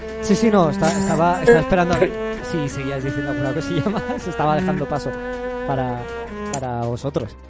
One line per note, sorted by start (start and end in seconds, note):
0.00 0.59 A3
0.59 1.18 G3
1.18 1.78 C4
1.78 2.07 B3
2.07 2.37 A3
2.39 2.69 B3
2.70 3.00 C#4
3.01 3.58 D4
3.58 3.88 C#4
3.91 4.20 B3
4.20 4.48 A#3
4.48 4.78 F#3
4.79 5.98 B3
5.98 6.28 A#3
6.29 6.58 G#3